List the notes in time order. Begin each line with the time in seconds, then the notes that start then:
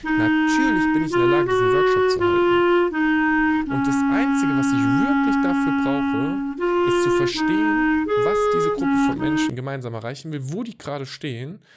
0.03 D#4
1.10 F4
1.45 F#4
2.18 F4
2.91 D#4
3.66 C#4
6.58 F4
7.34 D#4
8.06 G#4
8.77 C#4
9.16 D#4